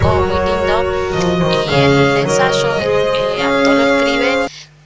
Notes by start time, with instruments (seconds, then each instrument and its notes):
0.00 double bass F#3, clarinet F#4, horn A#4, violin C#5
1.12 double bass F3, violin D#5
1.38 double bass D#3, horn C5
1.67 double bass C#3, clarinet G#4, horn C#5, violin F5
2.23 double bass F#3, clarinet A#4, violin D#5
2.80 double bass G#3, clarinet G#4, horn C5
3.36 double bass C#4, horn C#5, violin F5
4.19 horn C5